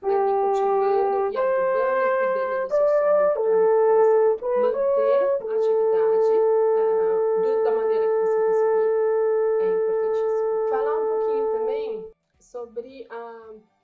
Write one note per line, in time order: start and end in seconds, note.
0.02 1.35 G4
1.35 2.69 C5
2.70 3.36 D5
3.36 4.37 A4
4.41 4.73 B4
4.73 5.40 C#5
5.41 12.13 A4